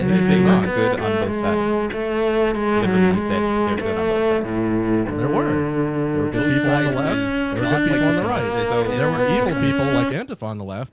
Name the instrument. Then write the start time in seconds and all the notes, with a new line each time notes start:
cello
0.00 F#3
0.65 B3
0.99 A3
1.26 G#3
1.92 A3
2.55 G#3
2.84 F#3
3.14 G#3
3.80 A3
4.43 A2
5.09 D3
6.33 D4
6.93 C#4
7.59 D4
8.22 A#3
8.85 B3
9.50 C#4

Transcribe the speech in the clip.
He they, did they were good on both sides. Literally, he said they're good on both sides. And there were. There were good Both people on the left. There were good people on the right. So- There were evil people like Antifa on the left.